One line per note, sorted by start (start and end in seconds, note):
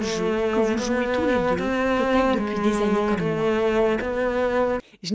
0.00 0.78 A3
0.78 1.58 B3
1.58 2.37 C4
2.37 3.17 G#3
3.19 3.99 A3
4.00 4.80 B3